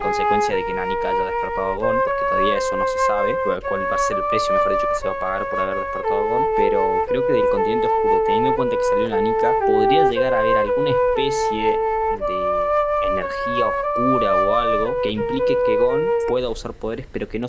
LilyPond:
\new Staff \with { instrumentName = "flute" } { \time 4/4 \tempo 4 = 117 gis'4 ais'2~ ais'8 c''8 | cis''4 c''2 cis''4 | d''4.~ d''16 cis''2 a'16~ | a'4.~ a'16 b'4 a'4~ a'16~ |
a'8. b'4 a'4 g'4 c''16~ | c''8. b'4 a'2 d''16~ | d''4.~ d''16 cis''4~ cis''16 d''4~ | d''4 b'8 ais'8 b'4 ais'4 | }